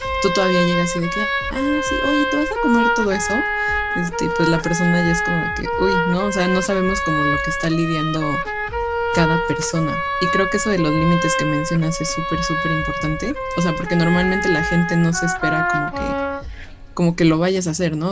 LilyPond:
\new Staff \with { instrumentName = "oboe" } { \time 4/4 \tempo 4 = 117 c''2 cis''4 c''4~ | c''4 ais'4 gis'2 | ais'4 gis'2 ais'4 | c''4 cis''2 dis''4 |
cis''8 gis'8 ais'2 cis''4~ | cis''4 c''2 cis''4~ | cis''2 c''4 gis'4~ | gis'4. fis'8 f'4 cis'4 | }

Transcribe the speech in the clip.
tú todavía llegas así de que, ah, sí, oye, ¿te vas a comer todo eso? Este, pues la persona ya es como de que, uy, no, o sea, no sabemos como lo que está lidiando cada persona. Y creo que eso de los límites que mencionas es súper, súper importante. O sea, porque normalmente la gente no se espera como que como que lo vayas a hacer, ¿no?